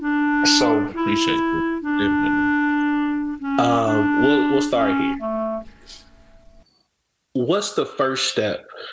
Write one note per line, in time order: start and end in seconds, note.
0.00 0.90 D4
0.94 1.81 E4
1.81 3.38 D4
3.38 3.83 C#4
3.84 4.72 D4
4.72 5.17 C#4
5.18 5.62 A3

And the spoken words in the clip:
So appreciate it. Definitely. Um, we'll we'll start here. What's the first step